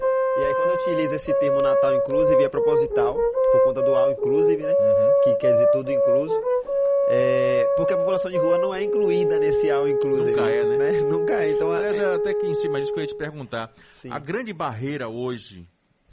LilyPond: \new Staff \with { instrumentName = "horn" } { \time 4/4 \tempo 4 = 144 c''2. cis''4~ | cis''4 c''4 ais'4 gis'8 ais'8 | c''4 cis''4 gis'4 cis''4~ | cis''4 d''4 cis''4 a'8 b'8 |
cis''1 | c''4 gis'2.~ | gis'1~ | gis'1 | }